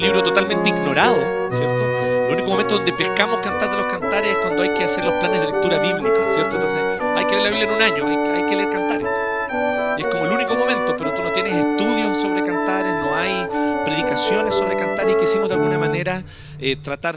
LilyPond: <<
  \new Staff \with { instrumentName = "trumpet" } { \time 4/4 \tempo 4 = 120 fis'4 cis''2 dis''4~ | dis''4 cis''2 d''4 | e''4 fis''4 g''4 fis''4 | e''4 fis''4 d''4 e''4 |
fis''4. g''8 a''4 g''4 | fis''4 d''4 e''4 fis''4~ | fis''4 a''4. g''8 fis''4~ | fis''4 e''2 fis''4 | }
  \new Staff \with { instrumentName = "horn" } { \time 4/4 cis'2 fis'2~ | fis'2 ais'4 b'4 | a'2 b'8 cis''8 d''4 | a'4 ais'4 b'4 a'4~ |
a'2. d''4 | cis''4 b'4 a'2~ | a'1 | b'2 a'2 | }
  \new Staff \with { instrumentName = "trombone" } { \time 4/4 ais4 gis4 ais4 b4~ | b4 cis'4 fis'2 | e'4 d'2. | cis'2 d'4 e'4 |
d'2 e'4 d'8 e'8 | fis'2 e'4 d'4~ | d'4 e'2 d'4~ | d'2 cis'4 a4 | }
  \new Staff \with { instrumentName = "tuba" } { \time 4/4 fis4 f4 fis4 b,4 | b4 ais4 fis4 b4 | cis'4 d'8 cis'8 b8 a8 g4 | a8 g8 fis4 b4 cis'4 |
d'2 cis'4 b4 | ais4 b4 cis'4 d'4~ | d'2 cis'4 d'8 cis'8 | b8 a8 g4 a4 d4 | }
>>